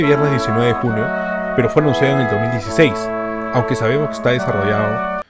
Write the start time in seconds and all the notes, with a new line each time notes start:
0.00 A3 C#4 E4 C#5
0.41 G#3 B3
0.85 F#3 A3 F#4 D#5
1.74 E3 B3 G#4 E5
2.60 A2 A3 E4 C#5
3.50 A3
3.93 G#3
4.36 F#3 F#4 D5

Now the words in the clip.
viernes 19 de junio, pero fue anunciado en el 2016, aunque sabemos que está desarrollado,